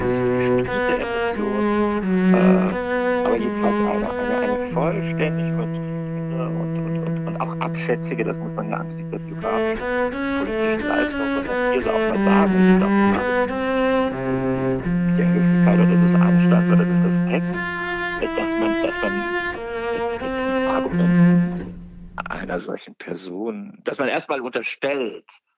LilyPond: \new Staff \with { instrumentName = "cello" } { \time 4/4 \tempo 4 = 89 b,4 b8 ais8 gis4 fis4 | b4 gis4 b4 e4~ | e1~ | e2 a8 b8 cis'8 a8 |
d'8 cis'8 b8 a8 g8 fis8 g8 b8 | c'4 c4 f2~ | f2 f'4 e'4 | f'4 ais4 c'4 f4 | }